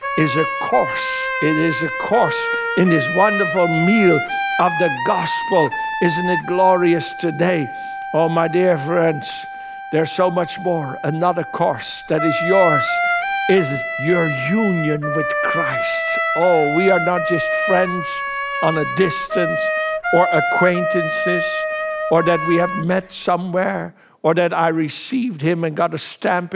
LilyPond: \new Staff \with { instrumentName = "trumpet" } { \time 4/4 \tempo 4 = 84 cis''4 c''2 ais'4 | dis''4 f''4 g''8 gis''8 ais''4 | a''4 g''2.~ | g''1~ |
g''4 e''4 f''8 g''8 e''4~ | e''4 d''4 e''4 f''4 | dis''4 cis''2 dis''4 | f''4 dis''2 cis''4 | }